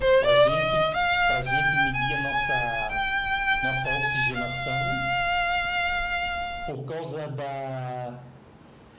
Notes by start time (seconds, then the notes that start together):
0.00 C5
0.24 D5
0.48 D#5
0.94 F5
1.45 G5
1.93 G#5
2.89 G5
3.84 G#5
4.34 F5